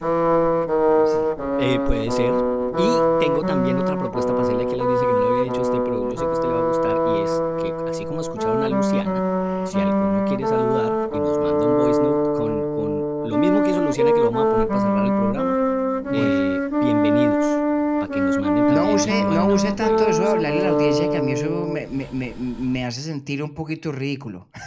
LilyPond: \new Staff \with { instrumentName = "bassoon" } { \time 4/4 \tempo 4 = 88 e4 dis4 cis4 b,4 | e4 fis4 b,4 b4 | b,4 e2.~ | e16 a8 g8 fis4 g4 a8.~ |
a16 d2.~ d16 d'8~ | d'8 ais8 a8 g4 c'4 cis'8~ | cis'8 d'2 cis'8 d'4 | g4 a4 d2 | }